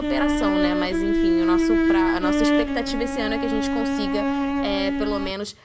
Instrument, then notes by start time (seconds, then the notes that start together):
viola
0.00 D4
0.91 E4
2.21 D4
2.65 C#4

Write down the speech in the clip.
operação, né? Mas, enfim, o nosso pra, a nossa expectativa esse ano é que a gente consiga, é, pelo menos,